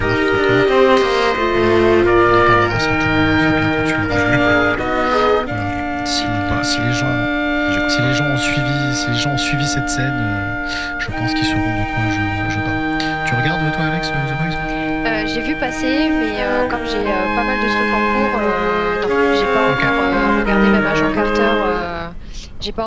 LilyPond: <<
  \new Staff \with { instrumentName = "oboe" } { \time 4/4 \tempo 4 = 88 dis''2. d''4 | g''2 f''4 dis''4 | f''1~ | f''1~ |
f''16 g''2.~ g''8.~ | g''1~ | g''4 gis''2 dis''4 | f''2 dis''8 cis''8 c''4 | }
  \new Staff \with { instrumentName = "trumpet" } { \time 4/4 ais'4 c''2 ais'4~ | ais'2~ ais'8 gis'8 fis'8 dis'8 | ais'1~ | ais'1~ |
ais'1~ | ais'1~ | ais'4 c''2. | cis''4. c''8 ais'4 gis'4 | }
  \new Staff \with { instrumentName = "viola" } { \time 4/4 g'2 f'2 | dis'2 d'4 dis'8 gis'8 | d'1~ | d'1~ |
d'16 dis'2.~ dis'8.~ | dis'1~ | dis'2. gis'4~ | gis'4 cis'4 dis'2 | }
  \new Staff \with { instrumentName = "cello" } { \time 4/4 dis'8 d'8 c'8 ais8 a4 ais4 | dis2 ais4 b4 | ais1~ | ais1~ |
ais16 dis'2 dis4.~ dis16~ | dis2. dis'4 | b8 ais8 gis2. | cis'8 c'8 ais8 gis8 g8 dis8 gis4 | }
>>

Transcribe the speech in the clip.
marque encore. on en parlera certainement, Fabien, quand tu l'auras vu. mais voilà. Si, pas, les gens, si pas. les gens ont suivi, si les gens ont suivi cette scène, euh, je pense qu'ils sauront de quoi je, je parle. Tu regardes toi, Alex, euh, The Boys? Euh, j'ai vu passer, mais euh, comme j'ai euh, pas mal de trucs en cours, euh, non, j'ai pas encore euh, regardé. Même Agent Carter, euh, j'ai pas